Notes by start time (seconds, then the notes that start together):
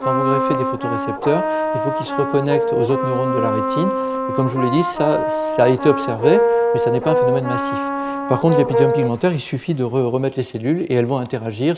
0.00 C4
0.78 C#4
1.25 D#4
2.06 C#4
2.47 A#3
2.91 C4
4.55 F4
4.95 D#4
5.76 C#4
6.19 A#3
7.03 B3
7.42 C#4
8.48 B3
8.70 A#3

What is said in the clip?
Quand vous greffez des photorécepteurs, il faut qu'ils se reconnectent aux autres neurones de la rétine. Et comme je vous l'ai dit, ça, a été observé, mais ça n'est pas un phénomène massif. Par contre, l'épithélium pigmentaire, il suffit de remettre les cellules et elles vont interagir.